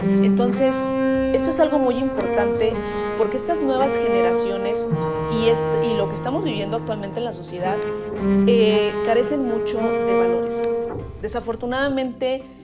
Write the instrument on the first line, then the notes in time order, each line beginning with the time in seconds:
double bass
0.00 G3
0.54 C4
2.20 A#3
2.72 G#3
3.83 A#3
4.90 D#3
7.63 G#3
8.18 G3
8.72 G#3
9.80 A#3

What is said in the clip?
Entonces, esto es algo muy importante porque estas nuevas generaciones y, y lo que estamos viviendo actualmente en la sociedad eh, carecen mucho de valores. Desafortunadamente,